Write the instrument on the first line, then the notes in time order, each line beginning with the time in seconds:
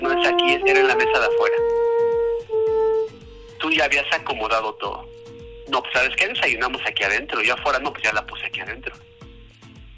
horn
0.01 F4
0.60 G4
0.91 A4
1.22 A#4
2.49 A4
3.10 A#4